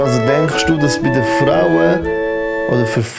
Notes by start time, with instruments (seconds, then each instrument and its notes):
0.00 tuba A3, viola A4, horn C#5, clarinet E5
0.24 tuba B3, horn B4
0.50 tuba C#4, viola E4, horn A4, clarinet F#5
0.74 tuba D4, horn B4, clarinet G#5
0.99 tuba E4, horn C#5, clarinet A5
1.51 tuba E3, horn B4, clarinet G#5
2.01 tuba A3, horn C#5, clarinet A5